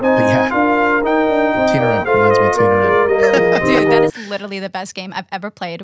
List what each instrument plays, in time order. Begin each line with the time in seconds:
0.00 tuba C4, trombone D#4, horn C5, trumpet G#5
0.49 tuba D4, trombone F4, horn A#4, trumpet F5
1.02 tuba D#4, trombone D#4, trumpet G5
1.28 tuba D4
1.56 tuba C4, horn D#5
1.78 tuba A#3, horn D5
2.04 tuba A3, trombone F4, horn C5, trumpet F5
2.30 trumpet D#5
2.54 tuba A#3, horn A#4, trumpet D5
2.82 tuba G#3
3.06 tuba G3, trombone A#3, trumpet D#5
3.33 tuba F3, horn G#4
3.58 tuba D#3, trombone C4, horn G4
3.86 trombone A#3